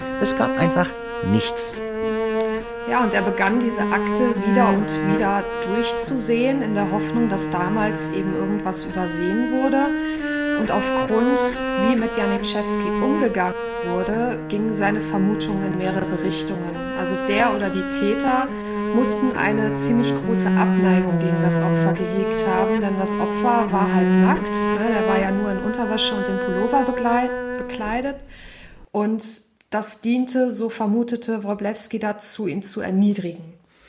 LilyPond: \new Staff \with { instrumentName = "cello" } { \time 4/4 \tempo 4 = 69 c'4 ais4 a4 ais4 | gis4 g8 dis8 ais4 dis4~ | dis2~ dis16 dis'4. d'16~ | d'16 c'8 b8 c'8 ais8 gis4 ais8.~ |
ais16 dis2. c'8.~ | c'16 cis'4 gis4 cis4 fis8.~ | fis16 e4 a4 gis4 fis8. | gis8 a8 b2. | }